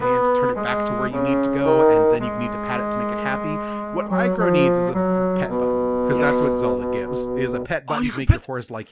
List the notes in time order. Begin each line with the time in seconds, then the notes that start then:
0.00 B3
0.55 G#3
1.11 C#3
1.64 D#3
2.19 G#3
4.10 F#3
4.37 F3
4.93 F#3
5.47 B2